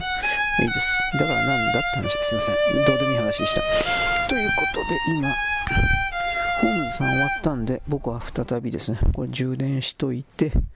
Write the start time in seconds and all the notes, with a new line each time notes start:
0.00 F#5
0.22 G#5
0.67 F#5
1.11 F5
2.02 D5
3.38 D#5
3.84 F5
4.29 G5
4.75 A#5
5.22 G#5
5.67 G5
6.11 F5
7.00 G5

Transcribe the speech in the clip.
まあいいです。だからなんだって話です。すいません。どうでもいい話でした。ということで、今、ホームズさん終わったんで、僕は再びですね、これ充電しといて、